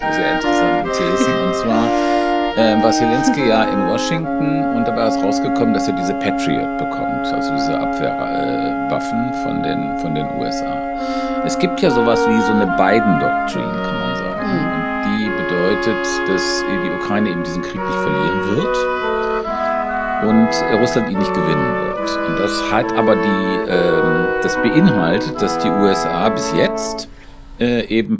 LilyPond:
<<
  \new Staff \with { instrumentName = "flute" } { \time 4/4 \tempo 4 = 71 g''8 f''8 dis''4 f''4 g''4 | gis''4 f''2.~ | f''1~ | f''2 fis''4 f''4 |
dis''2 cis''2~ | cis''2 dis''4 e''4~ | e''4 d''2 cis''4 | b'2 gis'4 a'4 | }
  \new Staff \with { instrumentName = "oboe" } { \time 4/4 ais'4 c''4 ais'2 | gis'1~ | gis'1~ | gis'2 ais'4 f'4 |
ais'4 gis'2.~ | gis'4 ais'4 b'4 e'8 fis'8 | gis'4 a'4 b'4 a'4 | fis'2 e'2 | }
  \new Staff \with { instrumentName = "clarinet" } { \time 4/4 dis'8 f'8 g'4 f'4 dis'4~ | dis'4 cis'2.~ | cis'1~ | cis'1~ |
cis'4 c'4 f'2~ | f'4 fis'2 b4~ | b4 fis'4 e'2 | fis'4 dis'4 b4 a4 | }
  \new Staff \with { instrumentName = "bassoon" } { \time 4/4 dis'8 d'8 c'4 d'4 dis'4 | c'4 cis'2 cis4~ | cis1 | cis'4 c'4 ais4 gis4 |
fis4 gis4 cis2~ | cis4 fis4 b8 a8 gis4 | e4 fis4 gis4 a4 | dis4 b,4 e4 cis4 | }
>>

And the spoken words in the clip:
sehr interessanten Thesen. Und zwar äh, war Zelensky ja in Washington und dabei ist rausgekommen, dass er diese Patriot bekommt, also diese Abwehrwaffen äh, von den von den USA. Es gibt ja sowas wie so eine Biden-Doktrin, kann man sagen, mhm. und die bedeutet, dass die Ukraine eben diesen Krieg nicht verlieren wird und Russland ihn nicht gewinnen wird. Und das hat aber die, ähm, das beinhaltet, dass die USA bis jetzt äh, eben